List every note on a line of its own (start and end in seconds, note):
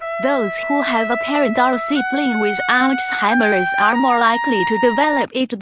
0.00 1.95 E5
1.95 3.26 F#5
3.28 3.94 G5
3.94 5.24 A#5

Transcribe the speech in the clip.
Those who have a parent or sibling with Alzheimer's are more likely to develop it